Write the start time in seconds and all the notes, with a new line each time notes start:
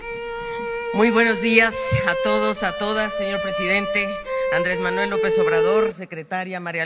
0.00 A#4
1.70 C5
2.55 D5
4.24 C5
4.70 A#4
5.11 A4